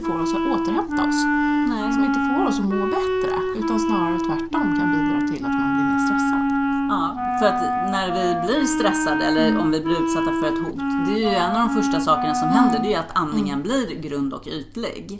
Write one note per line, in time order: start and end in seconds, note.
0.00 0.87 E4
0.87 1.76 D4
1.76 2.65 C#4
2.67 3.57 F#4
3.57 4.47 E4
4.50 5.38 D4
5.38 7.12 C#4
7.12 8.01 B3
8.05 8.50 A#3
8.50 9.81 D#4
9.81 10.71 E4
10.74 11.19 C#4
11.19 11.63 A#3
11.63 12.07 C#4
12.07 12.96 B3